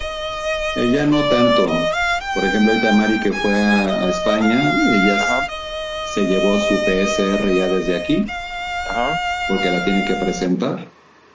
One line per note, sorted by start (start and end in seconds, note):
0.00 1.09 D#5
1.12 1.67 D5
1.67 1.92 D#5
1.92 2.20 F5
2.20 3.30 G5
3.32 3.87 G#5
3.88 4.41 D#5
4.41 5.48 F5
5.48 8.23 D#5
8.27 10.47 F5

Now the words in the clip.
Ella no tanto. Por ejemplo, ahorita Mari que fue a, España, ella se llevó su PSR ya desde aquí, porque la tiene que presentar.